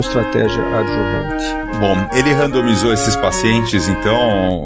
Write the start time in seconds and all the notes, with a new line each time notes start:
0.00 C4 D#4 C5 G#5
0.42 C#4 F4 A#4
0.85 D4
1.22 D#4 G5
1.65 G#3 C5 G#5
2.06 A#3 A#4 C#5 G5
2.48 C4 D#4 D#5 G#5
2.87 C#4 G#4 C#5 F5
3.29 F#3 F#4 A#5
3.52 F4
3.71 G#3 D#4 C5 G#5